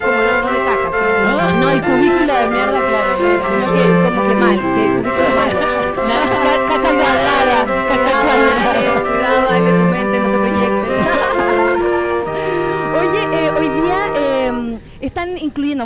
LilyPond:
<<
  \new Staff \with { instrumentName = "trumpet" } { \time 4/4 \tempo 4 = 131 f''4 e''4 f''4 g''4 | a''4 g''8 f''8 e''4 f''8 e''8 | d''2 c''4 e''4 | d''4 e''2 f''8. g''16~ |
g''8. e''4 f''4 g''8 f''8 e''16~ | e''8. d''2. dis''16~ | dis''8. f''4 d''4 dis''4~ dis''16~ | dis''1 | }
  \new Staff \with { instrumentName = "saxophone" } { \time 4/4 c''1 | f''8 e''8 d''4 c''2~ | c''4 b'4 g'4 c''4 | d''4 c''2~ c''8. d''16~ |
d''8. c''2 d''4~ d''16~ | d''16 c''4. b'2 c''16~ | c''4.~ c''16 ais'2~ ais'16~ | ais'1 | }
  \new Staff \with { instrumentName = "viola" } { \time 4/4 a'4 g'4 a'4 g'4 | f'4 g'2 f'8 g'8 | a'4 g'8 f'8 e'4 g'4~ | g'1~ |
g'4.~ g'16 a'4 g'4~ g'16~ | g'16 a'16 ais'16 a'4 g'2~ g'16~ | g'8. f'2 g'4~ g'16~ | g'1 | }
  \new Staff \with { instrumentName = "cello" } { \time 4/4 a8 b8 c'8 ais8 a8 g8 f8 e8 | d8 c'8 b8 gis8 c'8 b8 a8 g8 | f4 g4 c4 c'4 | b4 c'2~ c'8. b16~ |
b8. c'8 b8 a4 b4 c'16~ | c'8. f4 g2 c'16~ | c'16 ais8 a4 ais4 dis4~ dis16~ | dis1 | }
>>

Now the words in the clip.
como no, no de caca, sino, de- Ah. No, el cubículo de mierda, claro, no era. sino eso. que como que mal, que cubículo malo. Ca- ca- caca cuadrada. Caca Cuidado, cuadrada. Ale, cuidado, Ale, tu mente, no te proyectes. Oye, eh, hoy día eh, están incluyendo,